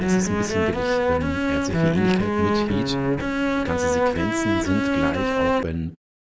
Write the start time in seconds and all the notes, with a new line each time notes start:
0.00 F#3
0.25 G#3
0.49 A3
0.73 B3
1.21 C#4
1.72 E3
1.95 F#3
2.19 G#3
2.69 C#3
3.20 C#4
3.66 B3
4.16 E4
4.65 C#4
5.14 C4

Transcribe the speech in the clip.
Es ist ein bisschen wirklich, ähm, er hat sehr viel Ähnlichkeit mit Heat. Ganze Sequenzen sind gleich, auch wenn